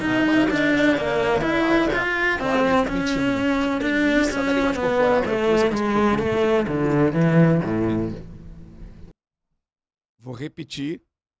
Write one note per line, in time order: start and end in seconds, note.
0.00 0.48 D#4
0.50 0.97 D4
0.97 1.41 A#3
1.41 1.88 E4
1.92 2.39 F4
2.39 2.87 C4
2.87 3.81 C#4
3.81 4.29 D4
4.31 4.75 C#4
4.75 5.22 B3
5.25 5.71 A3
5.71 6.18 G#3
6.18 6.66 A3
6.67 7.13 D3
7.13 7.60 E3
7.64 8.11 A2